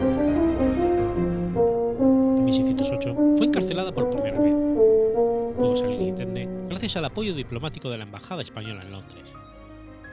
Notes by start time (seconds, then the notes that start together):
0.00 C4
0.16 D4
0.35 E4
0.58 C4
0.76 F4
1.15 F3
1.55 A#3
1.98 C4
2.76 C#4
3.15 D4
3.54 F#3
3.96 B3
4.14 C#4
4.35 D4
4.75 A3
5.14 A#3
5.57 B3
5.97 F#3